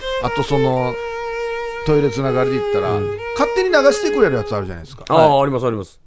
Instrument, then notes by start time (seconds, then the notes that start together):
violin
0.00 C5
0.23 A#4
0.48 A4
0.76 A#4
2.22 G#4
3.18 A#4
3.67 G#4